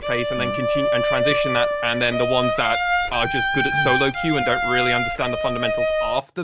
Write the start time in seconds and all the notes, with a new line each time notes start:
0.02 D5
2.10 D#5
2.58 F5
3.12 G5
4.13 F5
5.19 D#5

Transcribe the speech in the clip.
phase and then Mm. continue and transition that and then the ones that are just good at solo queue and don't really understand the fundamentals after